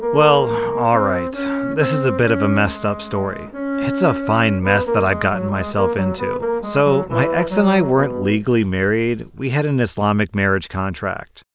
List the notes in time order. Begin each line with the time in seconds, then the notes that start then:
0.00 A#3
0.91 C4
1.32 C#4
1.79 C4
2.22 C#4
2.63 G#3
3.52 C#4
4.63 B3
4.85 A#3
5.08 G#3
5.32 F#3
5.51 G#3
5.76 A#3
5.96 F#3
6.17 B3
6.40 A#3
6.61 G#3
6.84 F#3
7.09 E3
7.49 F#3
7.94 B2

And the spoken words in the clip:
Well, alright, this is a bit of a messed up story. It's a fine mess that I've gotten myself into. So, my ex and I weren't legally married, we had an Islamic marriage contract.